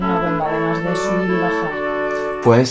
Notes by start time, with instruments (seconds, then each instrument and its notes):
0.00 bassoon A2, clarinet C#4, oboe E4, flute A4
0.22 clarinet D4, flute B4
0.40 bassoon A3, clarinet E4, oboe A4, flute C#5
0.83 bassoon F#3, clarinet F#4, flute D5
1.02 bassoon G3
1.26 bassoon A3, clarinet E4, flute C#5
1.68 bassoon D3, clarinet F#4, flute D5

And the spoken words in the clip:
una bomba, además de subir y bajar? Pues